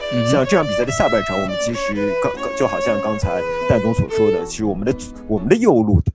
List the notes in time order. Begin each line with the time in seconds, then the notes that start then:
0.00 D5
0.44 C#5
0.63 D5
0.87 E5
1.48 D5
1.73 C#5
1.95 B4
2.36 C#5
3.22 B4
4.07 A4